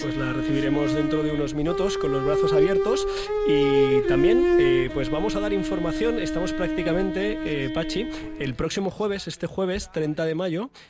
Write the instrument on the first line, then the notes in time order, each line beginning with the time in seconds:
viola
0.00 D#4
1.65 G4
3.25 G#4
4.04 F4
4.88 D#4